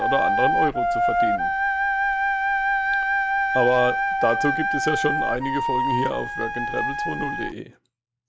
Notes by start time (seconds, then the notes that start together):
0.00 G5
0.74 F5
1.37 G5
5.40 A#5
6.11 G#5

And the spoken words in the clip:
oder anderen Euro zu verdienen. Aber dazu gibt es ja schon einige Folgen hier auf workandtravel20.de.